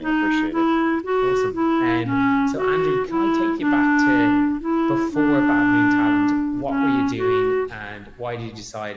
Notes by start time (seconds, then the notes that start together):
0.00 D#4
0.50 E4
1.03 F#4
1.52 E4
2.03 C#4
2.55 F#4
3.08 E4
3.58 D4
4.60 E4
5.11 D4
6.65 C#4
7.16 F#4